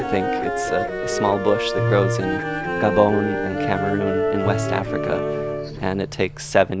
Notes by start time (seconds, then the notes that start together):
0.00 A#3 C#4 A#4 F#5
0.20 C4 D#4
0.43 C#4 F4 G#4 F5
0.65 A#3 C#5
0.85 F#3 F#4 A#4 D#5
1.09 G#3
1.30 A#3 F4 D5
1.77 A#2
2.19 D#3 D#4 G5
2.42 D4
2.62 F3 C4 A4
3.08 G3 D4 A#4
3.52 D3 A4 F5
3.76 G#4
3.96 A3 A4 E5
4.40 A2 C#4
4.62 G4
4.84 D3 A3 F#4 D5